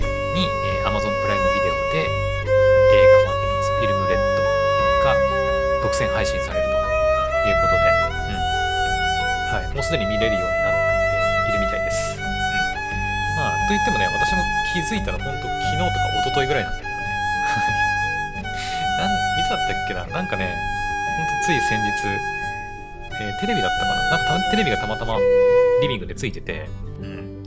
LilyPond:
\new Staff \with { instrumentName = "violin" } { \time 4/4 \tempo 4 = 74 cis''2. c''4 | cis''1 | dis''4 e''4 fis''2 | e''2. fis''8. gis''16~ |
gis''2~ gis''8. fis''4~ fis''16~ | fis''8. gis''2 fis''4~ fis''16~ | fis''8. gis''2.~ gis''16~ | gis''8 fis''2~ fis''8 b'4 | }